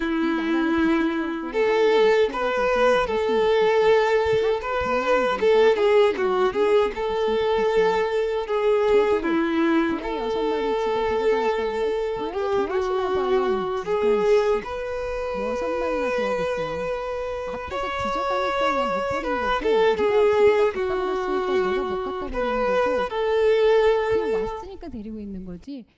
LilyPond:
\new Staff \with { instrumentName = "violin" } { \time 4/4 \tempo 4 = 78 e'2 a'4 b'4 | a'2 b'4 a'8 gis'8 | fis'8 gis'8 a'2 gis'4 | e'4 a'2. |
g'8 fis'4. gis'4 b'4~ | b'2. cis''4~ | cis''4 b'8 a'8 gis'4 fis'4~ | fis'4 b'4 a'2 | }